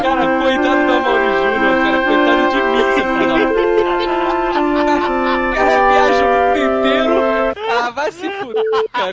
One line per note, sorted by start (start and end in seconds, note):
0.00 0.50 E4
0.00 4.52 C5
0.00 3.53 G5
0.08 0.54 C4
0.54 1.02 D4
0.54 1.04 F4
1.02 1.52 E4
1.02 1.54 G4
1.53 2.03 C4
1.53 2.03 E4
2.03 2.51 D4
2.03 2.52 F4
2.51 3.01 E4
2.51 3.02 G4
3.01 3.51 C4
3.01 3.54 E4
3.52 4.02 F4
3.52 5.54 F4
3.52 5.54 A5
4.05 4.54 E4
4.54 5.04 D4
4.54 7.04 D5
5.06 5.55 C4
5.55 6.55 B3
5.55 7.03 G4
5.55 6.06 G5
6.06 6.54 F5
6.54 7.53 C4
6.54 7.53 E5
7.03 7.53 A4
7.03 7.53 C5